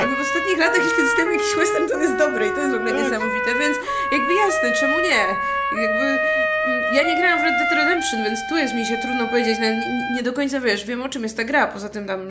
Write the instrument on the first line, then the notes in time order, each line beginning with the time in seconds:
trumpet
0.00 C#5
0.64 A#4
1.25 G#4
1.93 F#4
3.18 B4
3.86 C#5
4.47 D#5
5.12 C#5
5.74 D#5
7.02 F5
7.96 G5